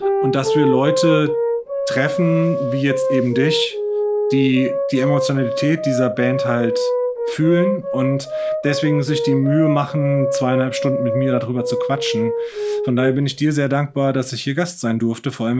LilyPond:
\new Staff \with { instrumentName = "horn" } { \time 4/4 \tempo 4 = 146 g'4 a'4 c''4 ais'4 | cis''2. c''4 | ais'4 gis'2 cis''4 | c''4 cis''4 dis''4 cis''4 |
b'4. ais'8 c''4 cis''4 | dis''4 cis''8 b'8 ais'4 dis''4 | cis''4. c''8 cis''2 | b'4 ais'4. gis'4 g'8 | }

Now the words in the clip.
Und dass wir Leute treffen, wie jetzt eben dich, die die Emotionalität dieser Band halt fühlen und deswegen sich die Mühe machen, zweieinhalb Stunden mit mir darüber zu quatschen. Von daher bin ich dir sehr dankbar, dass ich hier Gast sein durfte, vor allem